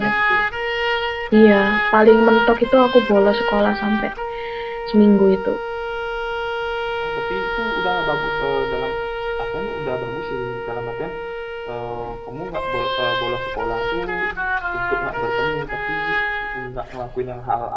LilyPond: \new Staff \with { instrumentName = "oboe" } { \time 4/4 \tempo 4 = 115 gis'4 ais'4. gis'4. | ais'4 c''4 ais'4 g'4 | ais'1~ | ais'1~ |
ais'1~ | ais'1 | c''2 ais'4 gis'8 fis'8 | f'4 ais'4 gis'2 | }